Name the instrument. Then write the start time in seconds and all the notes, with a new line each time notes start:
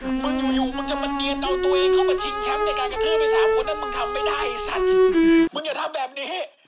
viola
0.01 C4
0.72 C#4
1.44 F#4
2.18 G#4
2.95 A4
3.63 G#4
4.75 F#4
5.13 E4